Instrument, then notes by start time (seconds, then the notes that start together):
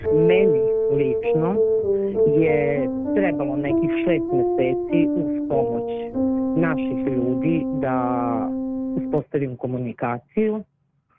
tuba
0.02 A3
1.22 A#3
1.53 A3
1.82 G3
2.14 A3
2.46 A#3
2.75 C4
3.04 D4
3.68 E4
4.28 F4
4.89 D4
5.51 A#3
6.14 C4